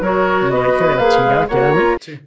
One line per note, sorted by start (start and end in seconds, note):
0.00 0.49 F#3
0.00 0.99 F#4
0.00 0.50 A#4
0.00 0.50 C#5
0.49 0.98 B3
0.49 1.47 B4
0.49 0.98 D#5
0.98 1.23 A#3
0.98 1.48 G#4
0.98 1.46 F5
1.25 1.48 G#3
1.47 1.97 A#3
1.47 1.74 F#4
1.47 1.96 C#5
1.47 1.72 F#5
1.72 1.98 F4
1.72 1.96 A#5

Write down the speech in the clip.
la hija de la chingada que era, güey. Sí.